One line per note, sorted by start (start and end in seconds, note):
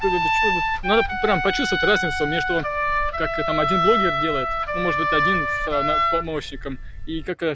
0.00 0.78 A5
0.83 1.08 G5
1.08 2.63 F#5
2.63 3.12 D5
3.12 4.67 E5
4.67 5.70 D5
5.71 6.22 E5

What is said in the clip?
надо прям почувствовать разницу между как там один блогер делает, ну, может быть, один с а, помощником, и как э,